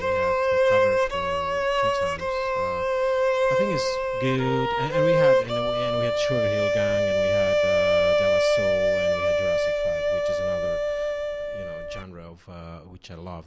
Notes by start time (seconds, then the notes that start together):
0.00 C5
1.09 C#5
2.19 C5
4.37 A#4
4.90 C5
5.48 D5